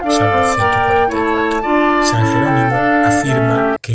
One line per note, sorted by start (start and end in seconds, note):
0.00 0.29 D4
0.00 0.57 A4
0.00 1.08 D5
0.00 0.54 F5
0.31 0.58 C4
0.57 1.10 A#3
0.57 1.07 A#4
0.57 1.11 G5
1.07 1.64 A3
1.07 1.61 E4
1.07 1.61 C#5
1.07 2.45 A5
1.62 2.17 D4
1.62 2.15 F4
1.62 2.15 D5
2.15 2.70 C#4
2.15 2.69 E4
2.15 3.53 A4
2.45 2.70 G5
2.70 3.24 D4
2.70 3.23 F5
3.25 3.76 A3
3.25 3.76 C#4
3.25 3.76 E5
3.54 3.76 G4